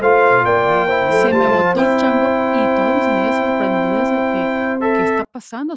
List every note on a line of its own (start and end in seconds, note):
0.00 0.44 A3
0.00 0.88 F4
0.00 0.44 C5
0.00 0.45 F5
0.44 1.10 A#3
0.44 0.86 D5
0.44 1.31 G5
0.86 1.32 E4
0.86 5.24 C5
1.10 1.31 A3
1.31 1.53 G3
1.31 1.76 F4
1.31 1.75 A5
1.53 1.73 F3
1.73 5.24 C4
1.73 4.80 E4
1.73 4.80 G5
4.80 5.24 A4
4.80 5.24 E5